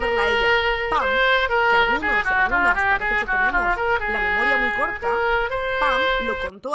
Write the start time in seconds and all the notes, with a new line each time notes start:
0.00 A#4
1.00 C5
1.49 A#4
2.01 G#4
2.24 F#4
2.50 F4
2.74 G4
2.99 G#4
3.27 F#4
3.51 F4
3.76 A#4
3.99 G#4
5.02 A#4
5.50 C5